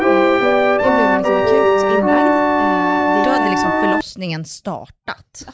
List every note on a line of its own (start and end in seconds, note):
0.00 0.40 E4
0.00 0.82 G4
0.00 0.41 C5
0.00 0.78 G5
0.40 0.80 B3
0.40 3.62 D5
0.78 1.23 C4
0.78 1.23 F#4
0.78 1.18 A5
1.23 1.43 B3
1.23 2.01 G4
1.23 2.04 A#5
1.43 1.62 A3
1.62 2.02 G3
2.01 3.63 D4
2.01 4.01 F#4
2.01 4.01 A5
3.62 4.01 D#4
3.62 4.01 D#5